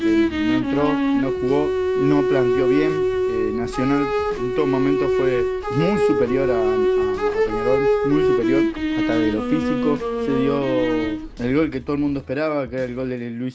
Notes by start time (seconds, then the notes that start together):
0.00 E4
0.30 D#4
0.62 C#4
1.22 F#4
3.72 G#4
4.36 F#4
5.62 G#4
6.26 F#4
7.18 G#4
7.34 A4
7.48 G#4
8.09 F#4
8.41 E4
8.75 D#4
9.36 B3
10.00 A#3
10.61 D#4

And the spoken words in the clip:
que no entró, no jugó, no planteó bien. Eh, Nacional en todo momento fue muy superior a, Peñarol, muy superior, hasta de lo físico. Se dio el gol que todo el mundo esperaba, que era el gol de Luis